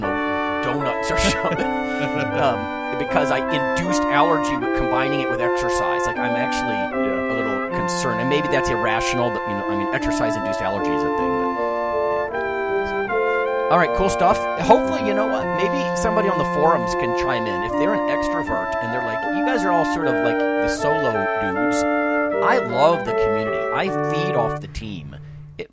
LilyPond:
<<
  \new Staff \with { instrumentName = "trumpet" } { \time 4/4 \tempo 4 = 78 d''4 e''4 fis''4 g''4~ | g''8 a''8 ais''4 g''4 a''4 | g''4 e''4 a''4. g''8 | a''1 |
g''4 f''8 g''2~ g''8 | a''2. ais''4 | a''2 g''4 a''8 g''8 | f''4 e''8 f''16 g''16 e''4 d''4 | }
  \new Staff \with { instrumentName = "horn" } { \time 4/4 a'2. b'4 | c''4 d''4 c''2 | d''4 c''2.~ | c''4 e''4 a'4 d''4 |
g'4 c''4 d''4 c''4~ | c''2. d''4 | e''8 f''16 e''16 f''4 e''8 d''8 e''4 | d''4. cis''16 b'16 cis''4 a'4 | }
  \new Staff \with { instrumentName = "trombone" } { \time 4/4 fis'4 e'4 d'2 | e'4 f'4 g'4 f'4 | d'4 g'4 f'2~ | f'4 e'4 f'2 |
e'4 f'2 e'4 | f'1 | e'4 d'8 f'8 ais'4 a'4~ | a'4 ais'8 e'8 a'8 g'8 fis'4 | }
  \new Staff \with { instrumentName = "tuba" } { \time 4/4 d'4 cis'4 c'4 b4 | c'4 d'4 e'4 f'4 | b4 c'4 f4 f'4~ | f'8 e'8 d'8 cis'8 d'8 c'8 ais8 a8 |
ais8 g8 a4 ais4 c'4 | f2 f'4 d'4 | cis'4 d'2 cis'4 | d'4 g4 a4 d4 | }
>>